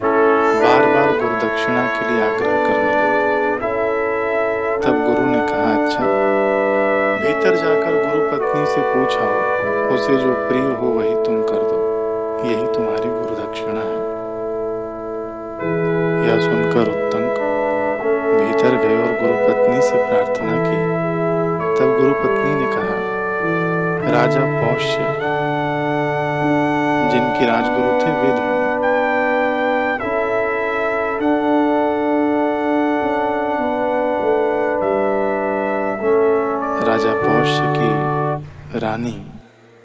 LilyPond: <<
  \new Staff \with { instrumentName = "trumpet" } { \time 4/4 \tempo 4 = 50 a'8 b'8 cis''4 d''4 e''4 | fis''4 e''2 d''4~ | d''4 cis''2.~ | cis''4 b'4 e''2~ |
e''2 cis''4 d''4 | e''4 fis''2. | g''4 e''4 fis''2~ | fis''4 e''4. d''4. | }
  \new Staff \with { instrumentName = "horn" } { \time 4/4 e'4 a'4. gis'8 a'4~ | a'4 b'4 a'4 b'4~ | b'4 a'2.~ | a'4 gis'4 b'4 a'4 |
b'4 a'8 gis'8 a'2~ | a'2. b'4~ | b'4 a'2. | b'2 a'2 | }
  \new Staff \with { instrumentName = "trombone" } { \time 4/4 cis'8 d'8 e'4 d'4 e'4 | d'2 cis'4 fis'4 | e'1~ | e'2~ e'8 d'8 cis'4 |
b4 e'2 fis'4 | e'4 d'2.~ | d'4 e'4 d'2~ | d'2 cis'4 fis'4 | }
  \new Staff \with { instrumentName = "tuba" } { \time 4/4 a2 b4 cis'4 | d'4 g4 a2 | gis4 a2.~ | a4 e4 gis4 a4 |
gis4 e4 a8 g8 fis8 e8 | d8 cis8 d4 d'8 cis'8 b4~ | b4 cis'4 d'4. cis'8 | b8 a8 g4 a4 d4 | }
>>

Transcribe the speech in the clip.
बार बार गुरु दक्षिणा के लिए आग्रह करने लगे। तब गुरु ने कहा अच्छा भीतर जाकर गुरु पत्नी से पूछाओ उसे जो प्रिय हो वही तुम कर दो, यही तुम्हारी गुरु दक्षिणा है। यह सुनकर उत्तंक भीतर गए और गुरु पत्नी से प्रार्थना की। तब गुरु पत्नी ने कहा, राजा पौष्य, जिनके राजगुरु थे वेद मुनि राजा पौष्य की रानी